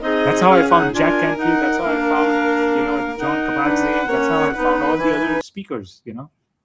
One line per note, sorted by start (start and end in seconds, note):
0.00 0.46 C4
0.00 0.45 D#4
0.00 0.94 G#4
0.00 0.46 D#5
0.46 0.91 C#4
0.46 0.68 C#4
0.46 0.68 F5
0.68 0.92 D#4
0.68 0.91 F#5
0.92 1.37 D4
0.92 1.34 F4
0.92 3.63 A#4
0.92 1.37 G#5
1.34 1.79 D#4
1.34 1.82 D#4
1.34 1.82 F#5
1.82 3.19 A#3
1.82 3.16 D4
1.82 3.17 F5
3.16 4.06 D#4
3.16 3.62 D#4
3.16 4.98 F#5
3.62 4.06 D4
3.62 4.08 B4
4.06 4.51 A#3
4.06 4.53 C#4
4.06 4.53 C#5
4.53 4.96 B3
4.53 4.98 D#4
4.53 5.41 B4
4.96 5.41 E3
4.96 5.19 E4
4.96 5.41 G#5
5.19 5.41 D#4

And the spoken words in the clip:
That's how I found Jack Canfield. That's how I found, you know, John Kabat-Zinn. That's how I found all the other speakers, you know.